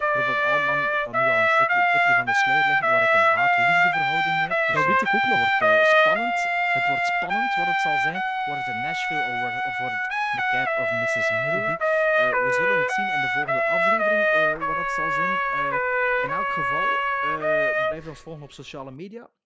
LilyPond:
\new Staff \with { instrumentName = "trumpet" } { \time 4/4 \tempo 4 = 107 d''2 e''4 f''4 | g''4 e''4 f''4 g''4 | e''8 c''8 g''4 dis''4 f''4~ | f''4 g''4. fis''4.~ |
fis''2 gis''8 fis''8 e''4~ | e''4 dis''4 b'4 fis''4 | e''4 dis''4 cis''2 | b'4 cis''2 dis''4 | }